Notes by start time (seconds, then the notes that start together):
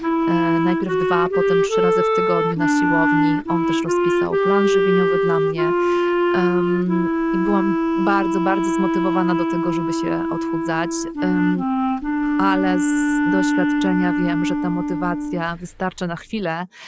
0.00 E4
0.85 F#4
1.29 G4
1.68 A4
2.56 D4
3.45 E4
3.85 F4
4.29 G4
5.55 F4
6.86 E4
11.14 D4
11.56 C4
12.01 D4